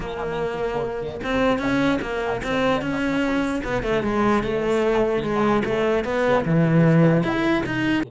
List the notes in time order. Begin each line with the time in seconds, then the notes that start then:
0.00 A#3
1.23 C4
1.59 C#4
2.01 A#3
2.43 C4
2.81 C#4
3.64 B3
3.83 A3
4.02 G#3
4.43 A3
5.22 G#3
5.64 A3
6.04 B3
6.45 E3
7.23 E4
7.66 D#4